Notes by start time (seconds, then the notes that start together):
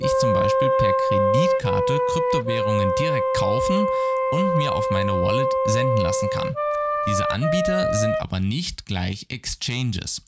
0.00 C5
1.61 B4
2.44 C5
6.54 D5
7.40 D#5